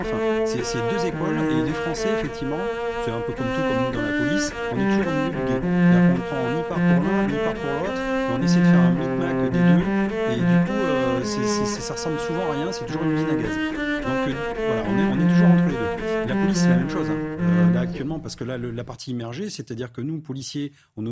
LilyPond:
\new Staff \with { instrumentName = "cello" } { \time 4/4 \tempo 4 = 107 a4 ais4 dis4 ais8 a8 | ais2 c'4 d'4 | ais8 g8 c'8 c8 f4 ais4 | f8 g8 a8 ais8 c'4 f4 |
c4 f8 g8 a8 f8 c'4 | gis4 ais2 dis4 | dis'8 d'8 c'8 ais8 a8 g8 f4 | ais8 a8 g8 f8 dis4 f4 | }